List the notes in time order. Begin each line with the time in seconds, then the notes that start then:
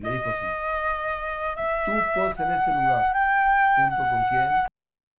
0.03 D#5
1.55 E5
2.36 F#5
3.13 G5
3.89 F#5